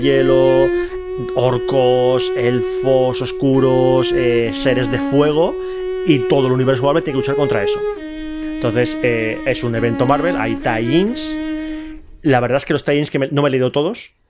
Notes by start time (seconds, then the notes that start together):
0.00 F4
0.88 F#4
3.55 F4
4.43 C#4
5.32 F#4
7.08 G#4
7.96 D#4
9.73 C#4
10.61 D#4
10.83 E4
11.08 D#4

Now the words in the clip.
hielo, orcos, elfos oscuros, eh, seres de fuego, y todo el universo Marvel tiene que luchar contra eso. Entonces, eh, es un evento Marvel, hay tie-ins. La verdad es que los tie-ins que me- no me he leído todos,